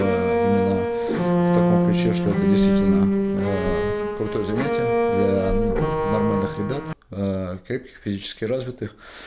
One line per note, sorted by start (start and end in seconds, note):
0.00 1.15 A#3
1.16 2.31 F3
2.32 3.44 G3
3.44 4.59 G#3
4.62 5.77 A#3
5.79 6.93 D#3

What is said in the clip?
именно в таком ключе, что это действительно крутое занятие для нормальных ребят, крепких, физически развитых,